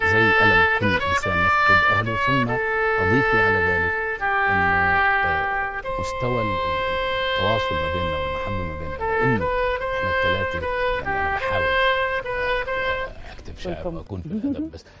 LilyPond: \new Staff \with { instrumentName = "oboe" } { \time 4/4 \tempo 4 = 147 a'2 b'8 cis''8 d''4~ | d''4 cis''4 a'2~ | a'2~ a'16 g'4.~ g'16~ | g'2~ g'16 c''4.~ c''16~ |
c''1~ | c''2 a'4 b'4 | c''2 b'4 g'4 | c''2 b'4 c''4 | }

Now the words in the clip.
زي ألم كل إنسان يفقد أهله. ثم أضيفي على ذلك إنه آه، مستوى التواصل ما بيننا والمحبة ما بيننا لأنه إحنا الثلاثه يعني أنا بحاول أكتب شعر وأكون في الأدب بس